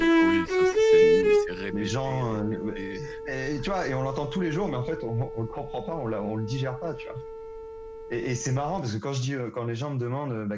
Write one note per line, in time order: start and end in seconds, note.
0.00 0.45 E4
0.49 0.73 F#4
0.74 1.23 A4
1.23 1.47 G#4
1.47 8.79 A4